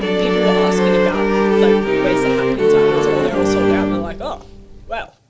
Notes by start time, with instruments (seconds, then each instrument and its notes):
0.00 cello F#3, viola D4, violin A4 D5
0.76 violin C5
1.12 cello G3, violin G4 A#4
1.49 violin A4
1.82 cello C3, viola D#4, violin A#4
2.23 viola C4
2.57 cello D3, viola A3, violin F#4 A4
2.93 viola A#3
3.16 viola C4
3.31 cello G2, viola A#3, violin D4 G4